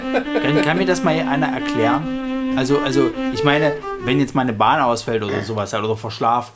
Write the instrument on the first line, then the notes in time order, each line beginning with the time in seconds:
viola
0.00 C4
0.24 D4
0.68 C4
1.58 D4
2.00 C4
2.69 D4
2.91 E4
3.13 C4
3.33 A4
3.82 G4
4.00 F#4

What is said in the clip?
kann, kann mir das mal einer erklären? Also, also, ich meine, wenn jetzt mal eine Bahn ausfällt oder sowas halt, oder Verschlaf,